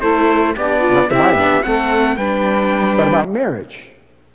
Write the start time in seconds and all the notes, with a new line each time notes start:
0.00 A3 E4 A4 C5
0.56 B3 D4 G4 D5
0.79 F4
1.10 C4 E4 G4 E5
1.34 B3 D4
1.62 A3 C4 A4 F#5
2.16 G3 D4 B4 G5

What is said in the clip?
not the Bible, but about marriage.